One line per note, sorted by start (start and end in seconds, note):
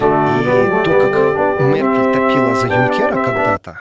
0.00 0.45 D3
0.00 0.44 A3
0.00 0.45 F#4
0.00 1.79 D5
0.44 0.67 G3
0.44 0.66 B3
0.44 3.57 G4
0.67 0.89 F#3
0.67 0.87 A3
0.87 1.11 G3
0.87 1.10 B3
1.11 1.33 A3
1.11 1.34 C4
1.34 1.55 B3
1.34 1.56 D4
1.55 1.78 G3
1.55 1.78 B3
1.78 2.67 C4
1.78 2.70 E5
2.67 3.12 B3
2.67 3.12 D4
2.67 2.89 G5
2.89 3.12 D5
3.12 3.34 C4
3.12 3.57 E5
3.36 3.57 B3
3.36 3.57 D4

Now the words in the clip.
И то, как Меркель топила за Юнкера когда-то,